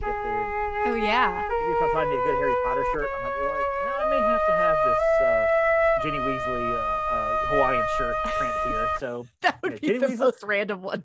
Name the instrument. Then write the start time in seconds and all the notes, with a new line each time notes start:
flute
0.01 G#4
1.50 A#4
1.95 B4
3.00 C#5
3.99 D#5
4.99 E5
5.98 D#5